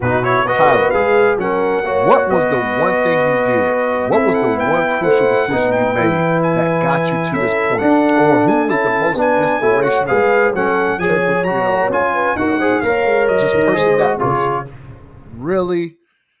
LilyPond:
<<
  \new Staff \with { instrumentName = "trumpet" } { \time 4/4 \tempo 4 = 131 b'8 cis''8 dis''4 f''4 fis''4~ | fis''4 dis''2.~ | dis''4 e''8 fis''8 g''4 fis''4~ | fis''8 g''4. gis''2 |
e''4 fis''4. gis''8 a''4 | gis''4. fis''8 f''4 fis''4 | gis''4 ais''4 gis''4 fis''4 | f''4 dis''2 cis''4 | }
  \new Staff \with { instrumentName = "horn" } { \time 4/4 fis'4 b'2 ais'4 | cis''4 b'2.~ | b'4 a'4 b'4 c''4 | b'1 |
a'1 | b'4 cis''4 b'4 a'4 | cis''2~ cis''8 b'8 ais'8 c''8 | cis''2 c''4 gis'4 | }
  \new Staff \with { instrumentName = "trombone" } { \time 4/4 dis'8 e'8 fis'4 gis'4 cis'4 | fis'1~ | fis'4 e'2. | dis'4 e'2.~ |
e'4 d'2 e'4 | d'4 e'8 fis'8 gis'4 cis'4 | gis'4 fis'4 f'4 fis'8 gis'8 | ais'2 gis'8 fis'8 f'4 | }
  \new Staff \with { instrumentName = "tuba" } { \time 4/4 b,4 b8 ais8 gis4 fis4 | ais4 b2.~ | b4 c'4 b4 a4 | b4 e2. |
cis'4 d'2 cis'4 | b4 a4 gis4 fis4 | f4 fis4 cis'4 dis'4 | ais8 gis8 fis8 dis8 gis4 cis4 | }
>>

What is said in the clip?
Tyler, what was the one thing you did? What was the one crucial decision you made that got you to this point? Or who was the most inspirational or integral, you know, or you know, just just person that was really